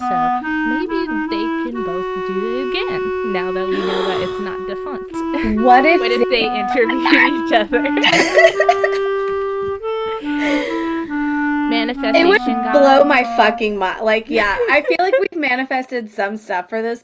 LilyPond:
\new Staff \with { instrumentName = "clarinet" } { \time 4/4 \tempo 4 = 141 b4 dis'4 e'8 dis'8 e'4 | fis'1~ | fis'1 | e'4 fis'2 b4 |
e'2 d'4 e'8 fis'8 | g'2. a'4 | d'4 e'4 d'2 | cis'4 b2 ais4 | }